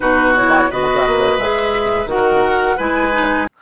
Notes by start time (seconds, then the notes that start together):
0.00 B2 D#4 F#4 B4
0.36 E4 C#5
0.69 B3 F#4 B4 D#5
1.07 A#3
1.38 G#3 G#4 E5
2.05 D#3 F#4 F#5
2.12 A#4
2.76 G#3 E4 B4 G#5
3.12 D#4